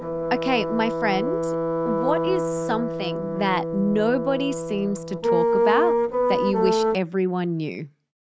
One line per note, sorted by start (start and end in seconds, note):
0.00 5.22 E3
5.22 6.09 A#3
6.10 6.52 B3
6.52 6.95 A3